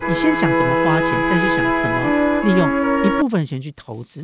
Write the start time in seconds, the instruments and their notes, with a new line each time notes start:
0.00 bassoon E3, clarinet E4, oboe G#4, flute B4
1.62 bassoon E4
2.02 bassoon D4
2.41 bassoon C#4, flute C#5
2.82 oboe A#4